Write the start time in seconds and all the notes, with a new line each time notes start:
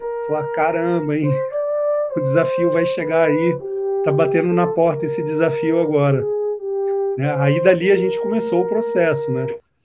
0.00 A#4
1.22 C5
1.51 D5
2.10 C5
2.98 B4
3.59 G4
4.48 A4
4.80 A#4
6.01 G#4
6.58 G4
7.22 C5
7.81 A#4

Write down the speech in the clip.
falar: caramba, hein, o desafio vai chegar aí, tá batendo na porta esse desafio agora. Né? Aí dali a gente começou o processo, né?